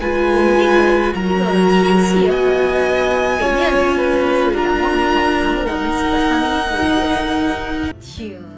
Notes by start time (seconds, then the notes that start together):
0.00 G#3 F4 B4 G#5
1.14 F#3 F#4 A#4 A#5
2.26 B3 D#5 G#5
3.40 C#4 F4 C#5
3.97 B4
4.52 D4 A#4 A#5
5.65 D#4 F#5